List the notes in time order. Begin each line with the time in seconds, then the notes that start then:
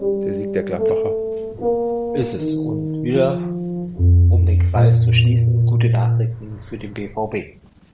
0.00 G3
0.77 A3
1.60 A#3
2.37 D#3
3.11 F3
3.97 F2
4.74 A#2